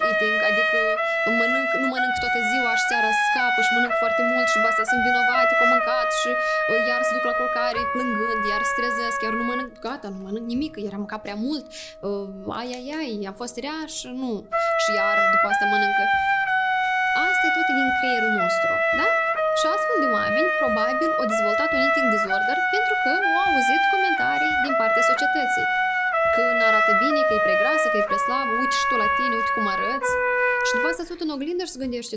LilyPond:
\new Staff \with { instrumentName = "trumpet" } { \time 4/4 \tempo 4 = 62 dis''4 e''4 fis''4 gis''8 fis''8 | e''4 fis''8 e''8 dis''2 | cis''2 dis''2~ | dis''2. e''4 |
g''4 fis''2 e''4 | dis''2 e''4 fis''4 | g''4 fis''8 e''8 fis''4 e''4 | dis''4 cis''2 b'4 | }